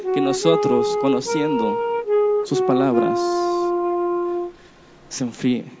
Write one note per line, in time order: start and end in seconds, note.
0.00 0.38 F#4
0.38 1.21 G#4
1.25 2.04 A#4
2.04 2.45 G#4
2.48 2.88 F#4
2.88 4.53 F4